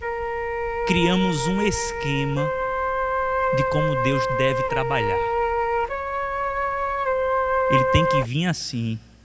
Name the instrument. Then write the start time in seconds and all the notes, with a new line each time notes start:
flute
0.01 A#4
2.36 C5
4.68 A#4
5.88 C#5
7.05 C5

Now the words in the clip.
criamos um esquema de como Deus deve trabalhar. Ele tem que vir assim,